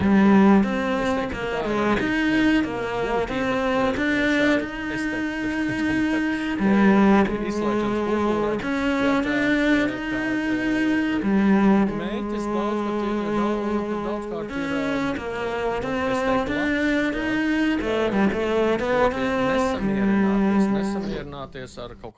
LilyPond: \new Staff \with { instrumentName = "cello" } { \time 4/4 \tempo 4 = 91 g4 c'4 ais8 gis8 dis'4 | ais4 c'4 d'4 dis'4~ | dis'2 g4 gis4~ | gis4 cis'4 d'4 dis'4~ |
dis'4 g4 gis2~ | gis2 cis'4 ais4 | c'4 d'4 dis'4 a8 g16 a16~ | a8 b8 c'4 g2 | }